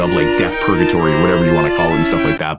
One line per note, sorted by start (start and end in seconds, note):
0.00 0.50 D4
0.00 0.47 F4
0.00 0.50 A#5
0.06 1.01 A#4
0.47 0.71 D#4
0.47 0.96 D#4
0.47 0.75 G5
0.74 0.98 F4
0.74 0.96 A5
0.96 1.44 E4
0.96 1.43 G4
0.96 1.68 C5
0.96 1.43 A#5
1.43 1.90 F4
1.43 2.15 A5
1.68 1.90 D5
1.90 2.37 C#4
1.90 2.38 E4
1.90 2.37 E5
2.18 2.38 G5